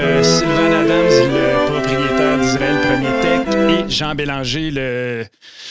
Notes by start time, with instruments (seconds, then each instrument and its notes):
0.00 cello E3, viola B3, violin G#4 E5
0.42 cello G#3, viola E4, violin B4
0.82 cello A3, violin A4 C5
1.07 viola F4
1.26 cello B3, viola E4, violin G4 D5
1.52 viola D4
1.69 cello C4, viola C4, violin E5
2.37 violin F5
2.58 cello B3, viola D4, violin G5
3.00 cello A3, viola C4, violin C5 F5
3.45 cello G3, viola E4, violin B4 E5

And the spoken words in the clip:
Sylvain Adams, le propriétaire d'Israël Premier Tech, et Jean Bélanger, le,